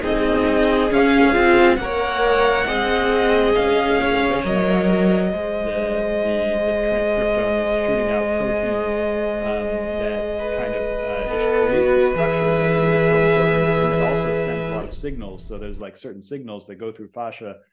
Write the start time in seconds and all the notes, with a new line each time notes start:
0.00 C4 D#4 G#4 D#5
0.90 C#4 F5
1.33 C4 F4
1.76 A#3 A#4 F#5
1.83 C#5
2.66 C4 G#4 D#5
3.54 C#4 F5
4.00 C#5
4.44 F#3 A#4 D#5
5.29 G#3 G#4 C5
10.39 B4
11.26 B3 A4
11.70 F#4
12.15 E3 G#4 E5